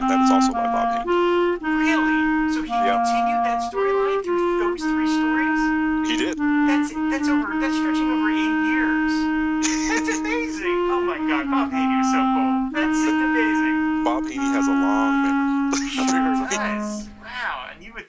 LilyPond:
\new Staff \with { instrumentName = "clarinet" } { \time 4/4 \tempo 4 = 113 c'4 ais4 f'4 dis'4~ | dis'4 ais2 g'4 | f'4 dis'2. | d'4 dis'8 d'8 dis'2~ |
dis'1 | f'4 dis'8 cis'8 c'2 | dis'2. cis'4~ | cis'2 c'4 gis4 | }